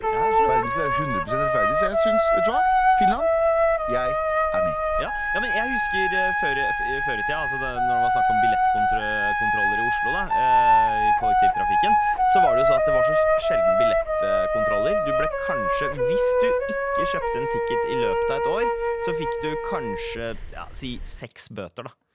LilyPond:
\new Staff \with { instrumentName = "flute" } { \time 4/4 \tempo 4 = 95 a'4 cis''4 dis''4 e''4 | fis''4 e''4 dis''2 | gis''1~ | gis''16 fis''2 gis''4.~ gis''16~ |
gis''16 a''4 gis''8 fis''8 gis''4 fis''8 e''16~ | e''16 dis''4 e''4 dis''4.~ dis''16~ | dis''16 cis''4 b'4 cis''4 ais'8.~ | ais'1 | }